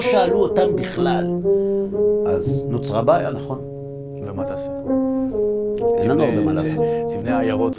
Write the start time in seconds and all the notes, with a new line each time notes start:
0.03 B3
0.26 A#3
0.48 G#3
0.71 F#3
0.97 F3
1.43 G3
1.92 G#3
2.45 C#3
4.36 C#4
4.86 C4
5.31 G#3
5.80 A#3
6.27 D#3
6.76 A#3
7.27 C4